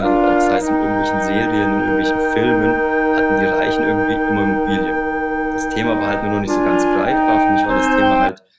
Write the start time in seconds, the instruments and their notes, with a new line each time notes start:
0.00 bassoon D4, clarinet F4, oboe A#4, flute F5
0.60 bassoon D#4, clarinet D#4, flute G5
1.85 bassoon D#3
5.81 bassoon D#4
6.45 bassoon D4, clarinet F4, flute G#5
7.05 clarinet D#4, bassoon D#4, flute G5
7.66 bassoon C4, oboe C5, flute G#5
8.00 flute G5